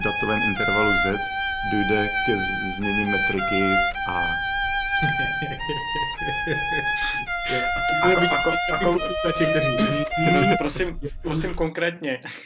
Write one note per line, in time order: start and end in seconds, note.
0.00 0.56 G#5
0.56 1.12 F5
1.12 2.80 G5
2.82 3.05 G#5
3.05 3.33 G5
3.37 3.93 F5
3.94 5.59 G5
5.59 6.15 A#5
6.17 7.26 G#5
7.26 8.94 F5
8.97 10.09 D#5
10.10 10.66 F5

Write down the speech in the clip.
datovém intervalu Z dojde ke změně metriky A. prosím, prosím konkrétně.